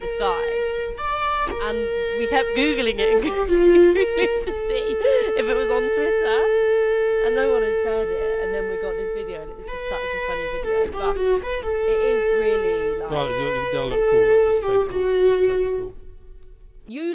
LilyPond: \new Staff \with { instrumentName = "viola" } { \time 4/4 \tempo 4 = 121 ais'2 d''4 ais'4~ | ais'2 a'8 g'8 f'4 | ais'4 a'2.~ | a'1~ |
a'2.~ a'8 b'8~ | b'4. a'8 g'8 fis'8 b'8 a'8~ | a'2~ a'8 b'4. | a'4. g'8 fis'2 | }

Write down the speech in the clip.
this guy. And we kept googling it and googling, googling it to see if it was on Twitter, and no one had shared it. And then we got this video, and it was just such a funny video. But it is really like Right, did I look cool though? Just stay cool, just totally cool. You